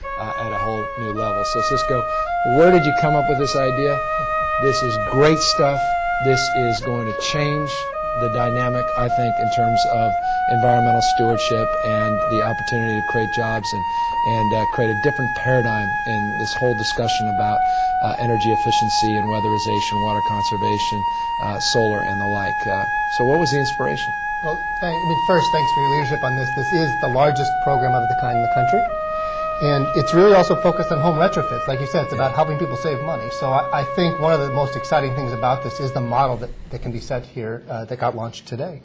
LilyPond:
\new Staff \with { instrumentName = "flute" } { \time 4/4 \tempo 4 = 53 cis''4 dis''4 f''4 dis''4~ | dis''4 f''4 cis''4 dis''4 | f''4 fis''4 dis''4 gis''4 | ais''4 gis''2 fis''4 |
gis''4 ais''2 gis''4~ | gis''2 ais''4 gis''4 | fis''4 f''8 dis''2~ dis''8 | cis''1 | }